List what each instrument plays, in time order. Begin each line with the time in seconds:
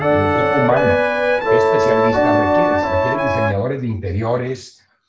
0.00 tuba D4, trombone A4, horn D5, trumpet F#5
0.38 tuba C#4
0.70 tuba B3, trombone B4, trumpet G#5
1.40 tuba A3, trombone E4, horn C#5, trumpet A5
2.12 tuba D4, trombone F#4, horn D5
2.82 tuba C#4, trombone E4, horn C#5
3.17 trumpet G#5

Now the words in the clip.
El equipo humano. ¿Qué especialista requieres? Requieres diseñadores de interiores,